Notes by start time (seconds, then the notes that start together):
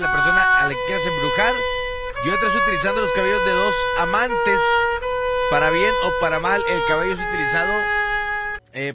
0.00 F#4
0.70 B4
2.14 C#5
2.85 B4
4.28 A#4
5.01 B4
6.44 A#4
7.17 G#4